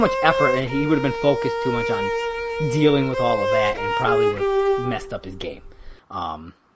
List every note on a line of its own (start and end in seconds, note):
0.00 0.62 C5
0.68 3.13 A#4
3.13 3.75 C5
3.76 4.06 A#4
4.06 4.37 G#4
4.37 4.99 G4